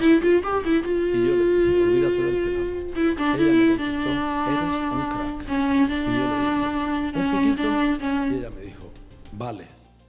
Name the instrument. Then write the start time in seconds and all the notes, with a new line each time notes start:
viola
0.00 E4
0.22 F4
0.43 G4
0.64 E4
0.83 F4
2.95 E4
3.17 D4
3.38 E4
3.78 D4
5.48 C#4
5.89 D4
7.13 C#4
7.57 D4
7.99 C#4